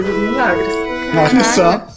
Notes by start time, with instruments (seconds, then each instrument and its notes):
0.00 tuba G#3, saxophone E4, viola B4
0.06 oboe E5
0.45 tuba A3, viola C#5, oboe F#5
0.85 tuba B3, viola B4
1.11 tuba A3
1.31 tuba B3, saxophone D#4
1.56 viola A4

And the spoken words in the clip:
esses milagres. Caraca. Olha só,